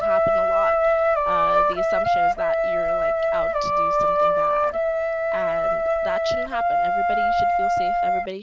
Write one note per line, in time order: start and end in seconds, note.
0.00 1.15 E5
1.15 1.73 D5
1.75 2.03 E5
2.03 2.33 F5
2.36 3.53 E5
3.53 4.71 D5
4.72 6.48 E5
6.50 8.26 F5